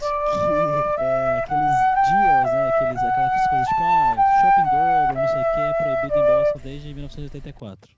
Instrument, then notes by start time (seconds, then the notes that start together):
flute
0.00 D5
0.96 E5
1.48 F#5
1.95 G5
2.44 E5
2.94 F#5
3.65 A5
4.16 G5
4.64 F#5
5.14 E5
6.09 D5